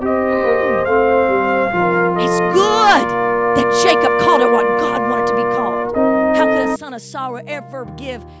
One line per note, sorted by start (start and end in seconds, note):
0.00 0.42 C4
0.00 0.85 G4
0.00 1.74 C5
0.00 0.85 D#5
0.43 0.85 A#3
0.85 1.28 A3
0.85 1.70 C4
0.85 2.11 F5
1.28 1.70 G3
1.70 2.52 F3
1.70 5.93 F4
1.70 2.14 A#4
2.14 2.55 A4
2.14 2.52 D#5
2.52 5.90 A#3
2.52 6.35 A#4
2.52 5.90 D5
5.93 6.76 C4
5.93 6.76 D#4
5.93 6.76 D#5
6.35 6.76 A4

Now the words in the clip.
Mm. It's good that Jacob called it what God wanted to be called. How could a son of sorrow ever give?